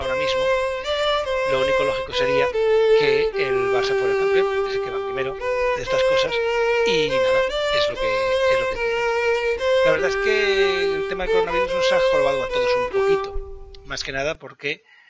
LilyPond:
\new Staff \with { instrumentName = "violin" } { \time 4/4 \tempo 4 = 144 c''2 d''4 c''4~ | c''4 b'4 a'2 | g'1~ | g'4 b'4 c''4 ais'4~ |
ais'4 c''4 d''4 c''4~ | c''4 ais'2 c''4 | g'2. a'8 b'8 | c''2 b'4 g'4 | }